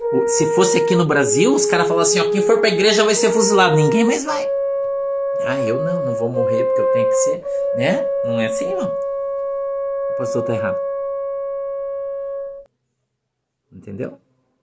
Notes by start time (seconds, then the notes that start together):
0.00 A#4
1.08 G#4
3.14 A#4
4.24 C#5
6.33 C5
7.41 C#5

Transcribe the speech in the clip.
Se fosse aqui no Brasil, os caras falam assim: ó, quem for pra igreja vai ser fuzilado, ninguém mais vai. Ah, eu não, não vou morrer porque eu tenho que ser, né? Não é assim, irmão. O pastor tá errado. Entendeu?